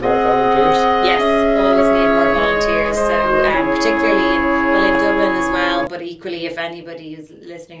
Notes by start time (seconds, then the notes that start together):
0.00 C4 G#4 D#5 F#5
1.17 C#4 E5
1.76 C#5
2.36 G#3 D#5
2.95 C5
3.24 F#4
3.51 C#3 E4 G#4 C#5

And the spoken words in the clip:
more volunteers? Yes, always need more volunteers. So, um, particularly in well in Dublin as well, but equally if anybody who's listening